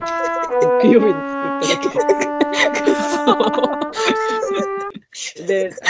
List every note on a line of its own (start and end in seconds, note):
0.00 0.49 E4
0.49 0.97 B3
0.97 1.95 C#4
1.97 3.93 D4
3.95 4.44 A4
4.45 4.90 G4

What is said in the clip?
木曜日に作っただけで。で、